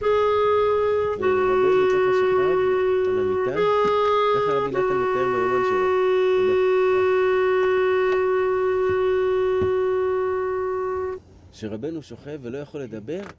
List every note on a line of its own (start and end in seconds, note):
0.01 1.19 G#4
1.19 3.53 F#4
3.53 4.71 G#4
4.71 11.18 F#4